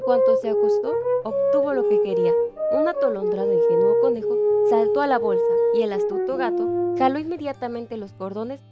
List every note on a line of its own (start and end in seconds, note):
0.00 0.42 C5
0.42 0.83 G#4
0.83 1.01 A#4
1.01 1.22 B4
1.28 1.70 C#5
1.71 2.08 G#4
2.08 2.50 A#4
2.56 2.93 D#5
2.93 3.14 C#5
3.18 3.37 G#4
3.37 4.19 A#4
4.19 5.03 G#4
5.05 5.89 A#4
5.91 6.11 G#4
6.11 6.32 F#4
6.33 7.17 F4